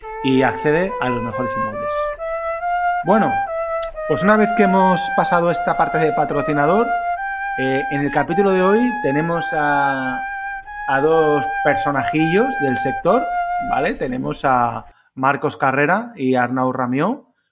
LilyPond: \new Staff \with { instrumentName = "flute" } { \time 4/4 \tempo 4 = 138 a'2 b'4 c''4 | d''4 e''4 f''4 g''4 | e''4 dis''4 f''4 g''4~ | g''8 f''2 dis''8 f''4~ |
f''8 g''2 gis''16 ais''16 g''8 gis''8~ | gis''4. g''2~ g''8~ | g''8 gis''4 g''2 f''8 | g''2 f''2 | }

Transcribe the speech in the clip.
y accede a los mejores inmuebles. Bueno, pues una vez que hemos pasado esta parte de patrocinador, eh, en el capítulo de hoy tenemos a, a dos personajillos del sector, ¿vale? Tenemos a Marcos Carrera y Arnau Ramió,